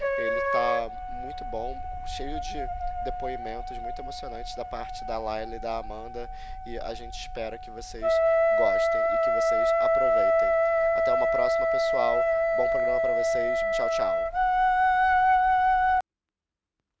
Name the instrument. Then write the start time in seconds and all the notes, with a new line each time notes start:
flute
0.00 C#5
0.80 F#5
8.01 E5
14.32 F#5